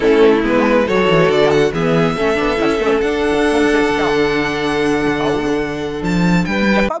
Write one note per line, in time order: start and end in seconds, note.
0.00 0.44 A3
0.00 0.41 C#4
0.00 0.85 E4
0.00 0.41 A4
0.43 0.87 G#3
0.43 0.86 B3
0.43 0.87 B4
0.85 1.09 F#3
0.85 1.74 F#4
0.85 1.72 A4
0.85 1.31 C#5
1.09 1.29 E3
1.29 1.72 D3
1.29 1.50 D5
1.50 1.72 F#5
1.72 2.16 E3
1.72 2.17 B3
1.72 2.15 G#4
1.72 3.00 E5
2.15 2.38 A3
2.15 2.35 C#4
2.15 6.47 A4
2.35 2.59 B3
2.35 2.56 D4
2.57 2.80 C#4
2.57 2.78 E4
2.80 3.01 A3
2.80 3.03 C#4
3.00 3.88 D4
3.00 6.89 D4
3.00 6.02 F#5
3.89 6.02 D3
6.02 6.45 F3
6.02 6.45 A5
6.45 6.89 G3
6.45 6.89 B4
6.45 6.88 G5